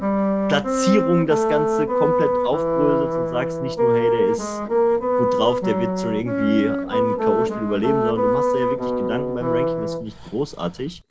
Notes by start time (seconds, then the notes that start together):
0.00 G3
0.62 C4
1.28 A3
1.86 B3
2.51 E3
3.76 A#3
4.37 G#3
4.68 A#3
4.99 B3
5.61 F#3
6.23 C#4
6.89 B3
7.17 A3
7.48 G#3
7.82 A3
8.14 B3
8.76 B2
9.39 E3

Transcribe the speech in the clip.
Platzierung das Ganze komplett aufbröselst und sagst nicht nur, hey, der ist gut drauf, der wird schon irgendwie ein K.O.-Spiel überleben, sondern du machst da ja wirklich Gedanken beim Ranking, das finde ich großartig.